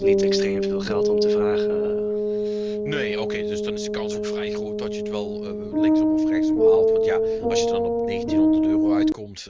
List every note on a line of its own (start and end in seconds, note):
0.00 0.85 G3
0.87 5.72 G#3
5.72 6.56 D#4
6.56 7.41 A3
7.42 8.27 A#3
8.27 9.12 D#4